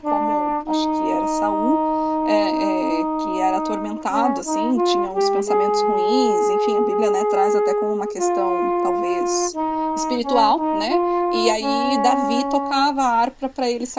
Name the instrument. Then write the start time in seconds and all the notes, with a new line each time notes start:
saxophone
0.00 D4
0.63 D#4
4.07 C#4
4.43 D#4
4.73 F4
5.11 G4
5.44 G#4
8.14 F4
9.51 D#4
10.20 C#4
10.54 D#4
10.86 F4
11.57 C#4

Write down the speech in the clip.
como, acho que era Saul, é, é, que era atormentado, assim, tinha uns uhum. pensamentos ruins, enfim, a Bíblia, né, traz até como uma questão, talvez, espiritual, né? E aí Davi tocava a harpa para ele se